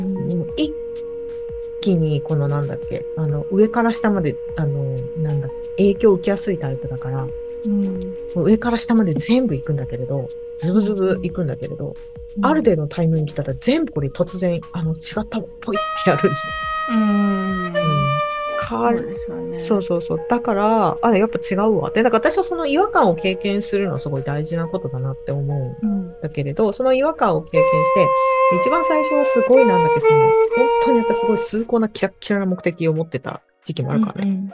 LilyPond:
\new Staff \with { instrumentName = "saxophone" } { \time 4/4 \tempo 4 = 61 ais'1~ | ais'1~ | ais'1~ | ais'1 |
dis''2 d''4 ais'4~ | ais'1~ | ais'1 | c''2 ais'8 a'8 ais'4 | }